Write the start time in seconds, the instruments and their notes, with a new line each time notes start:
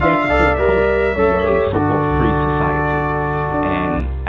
0.00 tuba D4, trombone F4, horn E5, trumpet F5
0.28 trombone A4, horn D5
0.55 tuba G3, trombone A#4, trumpet E5
1.13 tuba A3, trombone A4, horn C#5
1.44 trombone G4
1.71 tuba D3, trombone F#4, horn A4, trumpet D5
3.50 tuba D4